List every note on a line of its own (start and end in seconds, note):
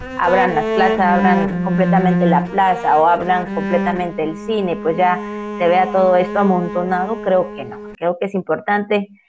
0.00 0.24 C4
0.24 0.49 B3
0.49 0.98 A3
0.98 1.48 G3
1.50 2.46 F3
2.46 3.20 A#3
3.23 3.46 G#3
3.46 3.96 G3
3.98 7.95 G#3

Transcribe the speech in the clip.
abran las plazas, abran completamente la plaza o abran completamente el cine, pues ya se vea todo esto amontonado, creo que no, creo que es importante